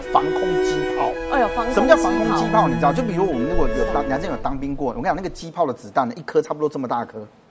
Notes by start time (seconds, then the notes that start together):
0.00 D#4 F#4 B4 F#5
1.13 E4 G#5
2.22 E3
3.32 A3 A4 C#5